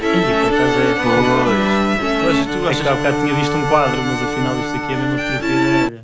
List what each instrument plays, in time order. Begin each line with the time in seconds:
0.00 cello C#4, viola E4, violin A4 E5
0.23 cello A3, viola C#4
0.49 cello D4, viola D4, violin F#5
0.73 cello C#4
0.97 cello B3, violin B4
1.26 cello A3
1.46 cello G3, violin E5
1.98 cello A3, viola C#4, violin A4
2.45 cello D3, viola D4, violin F#5
4.92 cello D4
5.17 violin G5
5.41 cello C#4, viola E4, violin A5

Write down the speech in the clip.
Aí, por acaso é. Pois. Tu achas, tu É achas que há bocado tinha visto um quadro, mas afinal isto aqui é a mesma fotografia da velha.